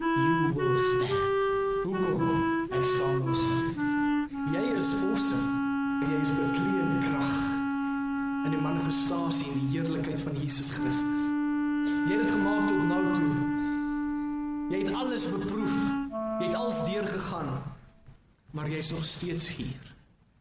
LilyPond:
\new Staff \with { instrumentName = "clarinet" } { \time 4/4 \tempo 4 = 112 e'4 fis'4 g'4. fis'8 | e'4 fis'4 e'4 d'4 | cis'1~ | cis'1~ |
cis'1 | d'1~ | d'1~ | d'4 cis'4 a2 | }